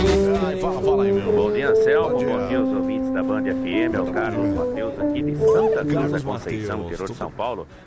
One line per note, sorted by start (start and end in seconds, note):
0.00 0.39 G3
0.39 0.81 F#3
0.81 1.22 G3
1.25 1.64 G#3
1.64 2.06 A3
2.06 2.48 B3
2.48 3.72 C4
3.72 3.93 E4
3.93 4.14 C4
4.14 4.34 F4
4.34 4.54 D4
4.55 4.73 B3
4.73 4.94 C#4
4.99 5.17 D4
5.17 5.37 D3
5.39 5.80 A3
5.80 6.21 D3